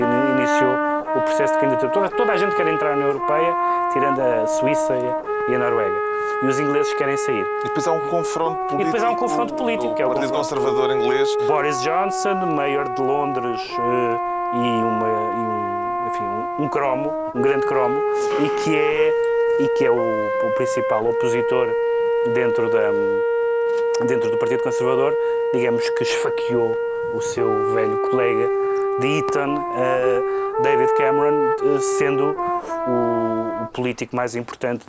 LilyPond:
\new Staff \with { instrumentName = "trombone" } { \time 4/4 \tempo 4 = 57 d'4 dis'4 gis'4 f'4 | dis'4 gis'2. | fis'8 f'8 dis'4 gis'4 fis'4~ | fis'4 f'2. |
dis'8 gis'4. ais'4 c''4 | ais'1~ | ais'2 g'2 | f'8 g'8 a'4 g'8. f'16 e'4 | }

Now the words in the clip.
ini- iniciou o processo de candidatura. Toda, toda a gente quer entrar na União Europeia, tirando a Suíça e a, e a Noruega. E os ingleses querem sair. E depois há um confronto político. depois há um confronto político, que é o Partido confronto- Conservador Inglês. Boris Johnson, mayor de Londres eh, e, uma, e um, enfim, um, um cromo, um grande cromo, e que é, e que é o, o principal opositor dentro da, dentro do Partido Conservador, digamos que esfaqueou o seu velho colega de Eton, uh, David Cameron, uh, sendo o, o, político mais importante